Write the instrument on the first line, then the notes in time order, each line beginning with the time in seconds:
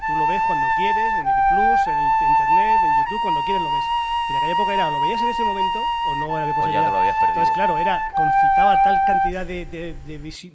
flute
0.00 A5
1.23 G5
1.84 A5
3.05 A#5
6.28 A5
8.12 G5